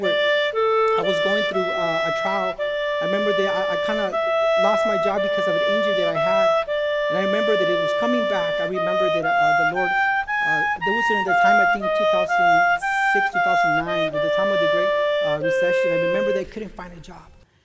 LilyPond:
\new Staff \with { instrumentName = "clarinet" } { \time 4/4 \tempo 4 = 117 d''4 a'4 d''4 e''4~ | e''4 d''2. | e''2 d''2 | e''4 d''2.~ |
d''4 dis''4 f''4 g''4 | gis''4 ais''4 f''4 dis''4 | f''4 g''4 f''4 dis''8 d''8~ | d''2 c''2 | }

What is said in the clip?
where I was going through uh, a trial I remember that I, I kind of lost my job because of an injury that I had. And I remember that it was coming back. I remember that uh, the Lord, uh, there was during the time, I think 2006, 2009, the time of the Great uh, Recession. I remember that I couldn't find a job.